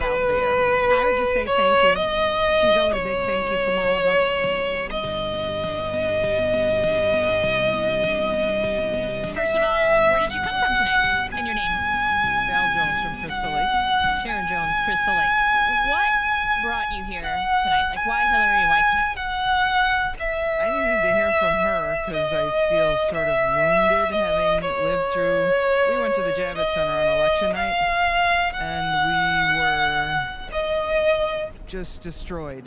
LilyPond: \new Staff \with { instrumentName = "violin" } { \time 4/4 \tempo 4 = 61 b'4. cis''8 dis''4 cis''4~ | cis''4 dis''2.~ | dis''4. e''4 fis''4 gis''8~ | gis''4. fis''4 gis''4.~ |
gis''4. fis''8. gis''4~ gis''16 fis''8~ | fis''8 e''2 dis''4 e''8~ | e''8 dis''8 cis''2 dis''4 | f''4 fis''2 dis''4 | }